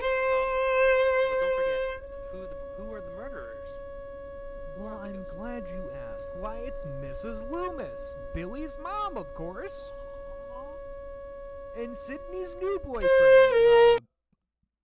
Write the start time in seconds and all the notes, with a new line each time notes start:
0.00 C5
2.00 C#5
13.00 C5
13.50 A#4